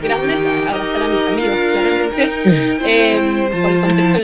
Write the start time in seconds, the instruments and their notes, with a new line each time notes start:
0.00 cello D#3, viola D#4, violin G4 G5
0.70 cello D#4, viola G4, violin A#4 D#5
1.36 cello D4, viola F4, violin F5
2.11 viola D#4, cello D#4, violin G5
2.78 cello C4, viola E4, violin C5
3.51 cello F3, viola F4, violin A5
3.83 viola E4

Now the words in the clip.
grande es abrazar a mis amigos, claramente, em, por el contexto en